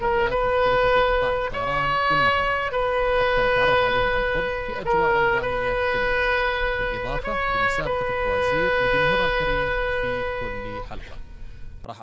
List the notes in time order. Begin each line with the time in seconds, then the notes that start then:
0.00 A#4
0.30 B4
1.52 C#5
2.72 B4
4.85 A#4
5.41 B4
7.23 C#5
7.85 B4